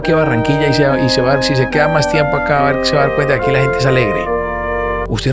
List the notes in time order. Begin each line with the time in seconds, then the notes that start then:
0.00 D#4 A#4 G5
0.45 D4
0.86 C4 C5 G#5
1.69 B3 D4 D5 G5
2.13 F5
2.54 C4 G4 C5 D#5
2.96 A#3
3.38 A3 F4 F5
3.86 D#5
4.25 A#3 A#4 D5